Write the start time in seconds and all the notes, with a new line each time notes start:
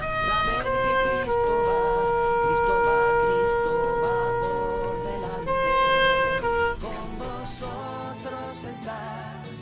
0.00 D#5
0.63 C5
1.26 A#4
5.45 C5
6.42 A#4